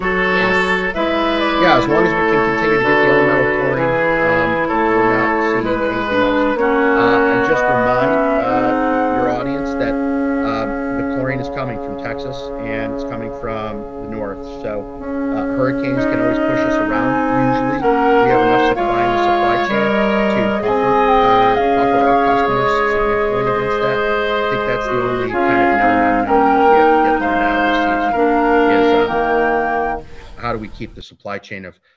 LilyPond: <<
  \new Staff \with { instrumentName = "flute" } { \time 4/4 \tempo 4 = 64 cis''4 e''8 d''8 cis''4 b'4~ | b'4 cis''4 b'4 cis''4 | dis''8 e''8 fis''4 f''2~ | f''1~ |
f''4 dis''4 gis''4 fis''4 | f''4 dis''4 gis''8 g''8 f''4 | dis''2. f''4 | g''4 f''2 g''4 | }
  \new Staff \with { instrumentName = "oboe" } { \time 4/4 a'4 b'4 a'2 | gis'4 a'4 b'4 fis'4~ | fis'4 gis'2.~ | gis'1~ |
gis'2. ais'8 c''8 | cis''2 dis''4. cis''8~ | cis''4 c''2 gis'4 | ais'4 c''4 ais'2 | }
  \new Staff \with { instrumentName = "clarinet" } { \time 4/4 fis'4 e'2 fis'4 | e'2~ e'8 d'8 cis'4 | b8 cis'8 dis'4 cis'2~ | cis'1~ |
cis'4 dis'2 cis'8 dis'8 | f'4 ais'4 gis'2~ | gis'2~ gis'8 fis'8 f'8 dis'8 | cis'8 dis'4. d'4 ais4 | }
  \new Staff \with { instrumentName = "bassoon" } { \time 4/4 fis4 gis4 a4 d4 | e4 a4 gis4 ais4 | b4 c'4 cis'2 | cis1 |
cis'2 c'4 ais4 | gis4 g4 c'4 cis'4 | gis2. cis'8 c'8 | ais4 gis4 ais4 dis4 | }
>>